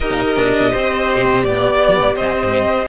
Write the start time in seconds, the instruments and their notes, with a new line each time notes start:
0.00 cello D#4, viola G4, violin A#4 D#5
0.36 cello D4
0.71 cello C4, violin C5
1.43 cello B3, violin D5
2.15 cello C4, violin C5 D#5